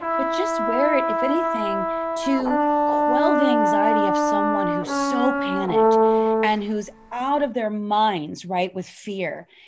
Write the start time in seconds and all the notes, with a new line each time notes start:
0.00 E4
2.48 D4
4.86 C#4
5.69 A3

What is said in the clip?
But just wear it, if anything, to quell the anxiety of someone who's so panicked and who's out of their minds, right, with fear